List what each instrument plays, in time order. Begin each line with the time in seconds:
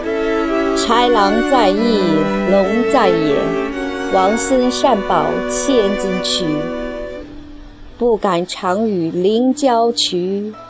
0.00 cello C#4, viola E4, violin A4 E5
0.47 violin G4
0.89 viola D4, cello D4, violin F#4 F#5
1.76 cello G3, violin B4 E5
2.62 cello A3, viola C#4, violin A4
3.28 violin G4
3.71 cello A#3, violin F#4 F#5
4.58 viola B3, cello B3, violin D5